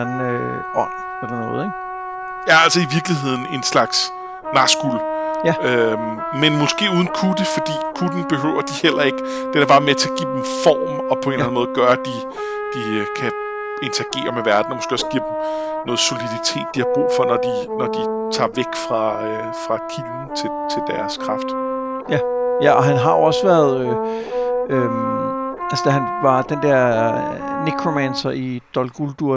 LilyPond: \new Staff \with { instrumentName = "trombone" } { \time 4/4 \tempo 4 = 68 fis'1~ | fis'4 dis'2 e'4 | dis'4 cis'4 c'2~ | c'2 gis'2 |
e'4 dis'4 e'4 b4 | a4 e'2 d'4 | c'4 b2 a8 b8 | c'4 f'4 e'8 d'8 cis'4 | }